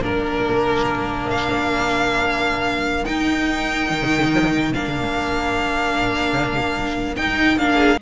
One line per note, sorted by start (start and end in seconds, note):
0.00 3.04 A#3
0.00 3.06 D4
0.00 7.75 A#4
0.00 1.29 A#4
1.29 3.05 F5
3.05 4.73 D#4
3.05 3.90 D#4
3.05 4.72 G5
3.90 4.73 D#3
4.74 7.16 A#3
4.74 7.15 D4
4.74 7.15 F5
7.16 7.57 D#4
7.16 7.58 D#4
7.16 7.58 G5
7.57 7.97 A#3
7.57 7.97 D4
7.57 7.97 F5
7.75 7.96 G#4